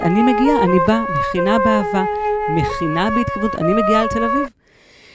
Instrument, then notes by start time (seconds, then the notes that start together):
flute
0.00 G#4
0.44 A#4
0.66 C5
0.90 C#5
1.35 C5
1.79 G#4
2.69 C#5
3.60 D#5
4.01 C#5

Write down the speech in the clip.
אני מגיעה, אני באה, מכינה באהבה, מכינה בהתכוונות, אני מגיעה לתל אביב.